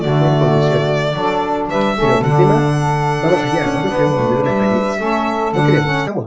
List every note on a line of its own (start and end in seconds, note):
0.00 1.14 D3
0.00 1.13 A3
0.00 1.10 F#4
0.00 1.65 D5
1.14 1.69 F#3
1.14 1.95 D4
1.14 1.69 A4
1.69 1.97 G3
1.69 1.96 B4
1.69 2.23 E5
1.95 2.21 A3
1.95 2.22 C#4
1.95 3.88 A4
2.21 3.32 D3
2.21 4.97 D4
2.21 4.43 F#5
3.35 3.60 D4
3.60 3.87 C#4
3.88 4.16 B3
3.88 4.98 B4
4.16 4.43 A3
4.44 5.00 G3
4.44 5.53 E5
4.97 5.53 A3
4.97 5.52 C#4
4.97 6.08 A4
5.53 6.08 D3
5.53 5.80 D4
5.53 6.08 F#5
5.83 6.08 C#4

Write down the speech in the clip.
un pescado en condiciones. Pero mi tema va más allá. Nosotros queremos vender una experiencia. No queremos, estamos